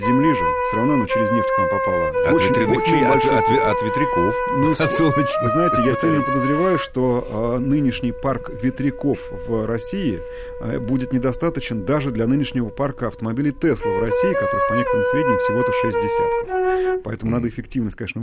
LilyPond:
\new Staff \with { instrumentName = "flute" } { \time 4/4 \tempo 4 = 113 b'2 c''2 | b'4 a'2 b'4~ | b'4 cis''4 dis''4 cis''4~ | cis''4 b'2.~ |
b'1~ | b'1~ | b'2 ais'8 b'8 cis''4 | b'2 ais'4 fis'4 | }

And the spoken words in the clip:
земли же, все равно оно через нефть к вам попало. От очень, ветряных, очень от, от, от ветряков, ну, от солнечных. Вы знаете, я сильно подозреваю, что а, нынешний парк парк ветряков в России э, будет недостаточен даже для нынешнего парка автомобилей Тесла в России, которых, по некоторым сведениям, всего-то 6 десятков. Поэтому mm. надо эффективность, конечно,